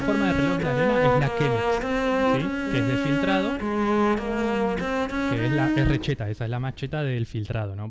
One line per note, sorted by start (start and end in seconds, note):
0.00 0.59 C#4
0.62 1.22 B3
1.22 1.81 A#3
1.81 2.40 C4
2.40 3.59 C#4
3.60 4.17 G#3
4.17 4.77 A#3
4.80 5.10 C4
5.10 5.37 C#4
5.37 5.96 D#4